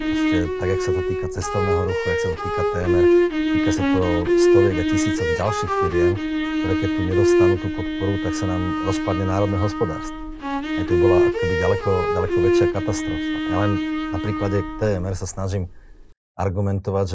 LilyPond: \new Staff \with { instrumentName = "viola" } { \time 4/4 \tempo 4 = 127 dis'4 fis'2 gis'4 | ais'4 gis'4 f'4 dis'4 | cis'8 dis'8 f'4 dis'4 ais'8 gis'8 | g'8 f'8 dis'2 f'4 |
dis'1~ | dis'2 cis'8 dis'8 f'4 | ais'4 gis'4 f'4 dis'4~ | dis'1 | }